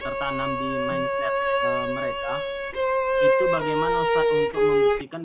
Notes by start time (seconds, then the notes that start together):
0.00 C#5
2.74 C5
3.59 A#4
4.54 G#4